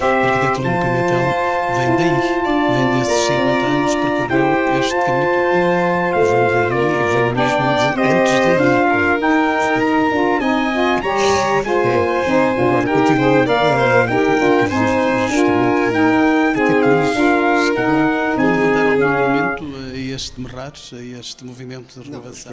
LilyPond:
<<
  \new Staff \with { instrumentName = "trumpet" } { \time 4/4 \tempo 4 = 98 e''4 a''2.~ | a''4 ais''2 g''4 | a''2 f''4 d''4 | g''4 dis''4 f''4 g''4 |
ais''4 gis''4 ais''4 gis''4~ | gis''4 g''4 f''4 g''4 | gis''2 g''4 gis''8 f''8~ | f''4 fis''4 gis''4 f''4 | }
  \new Staff \with { instrumentName = "violin" } { \time 4/4 c''1 | d''2. c''4~ | c''2. ais'4 | d''4 c''4. ais'4.~ |
ais'4 dis''4 cis''4 c''4~ | c''4 ais'8 c''8 d''8 c''8 ais'4 | c''4 ais'2 gis'4 | ais'2 gis'2 | }
  \new Staff \with { instrumentName = "saxophone" } { \time 4/4 g'4 f'2.~ | f'2. g'4 | f'1 | d'4 g'4 f'4 dis'4~ |
dis'8 f'8 dis'8 f'8 g'4 f'4 | dis'8 f'8 g'8 gis'8 ais'4 g'8 f'8 | dis'4 f'4 dis'4 c'4 | f'4 dis'2 cis'4 | }
  \new Staff \with { instrumentName = "tuba" } { \time 4/4 c'4 f4 f'4 e'4 | d'8 c'8 ais8 c'8 d'4 e'4 | f'4 f4 a4 ais4 | b4 c'4 d'4 dis'4~ |
dis'8 d'8 c'4 g4 gis8 ais8 | c'8 d'8 dis'4 ais4 dis'8 d'8 | c'4 d'4 dis'2 | d'4 dis'4 c'4 cis'4 | }
>>